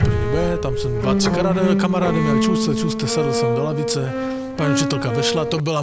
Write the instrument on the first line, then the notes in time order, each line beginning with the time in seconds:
double bass
0.00 G#3
1.00 G3
1.28 F3
1.53 G3
2.05 A3
3.06 A#3
4.06 C4
4.56 C#4
5.07 A#3